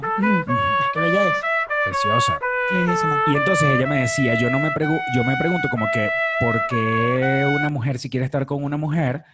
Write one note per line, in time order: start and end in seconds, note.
0.02 0.21 A4
0.21 0.45 B4
0.47 0.95 C#5
0.95 1.42 D5
1.42 1.66 E5
1.69 1.91 D5
1.91 2.39 C#5
2.41 2.87 B4
2.87 3.34 A4
3.34 3.82 D5
3.84 4.80 E5
4.81 5.76 F#5
5.76 6.70 E5
6.70 7.18 C#5
7.21 7.69 F#5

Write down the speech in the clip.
Ujú. Ah, qué bella es. Preciosa. Lindísima. Y entonces ella me decía, yo no me yo me pregunto como que, ¿por qué una mujer si quiere estar con una mujer,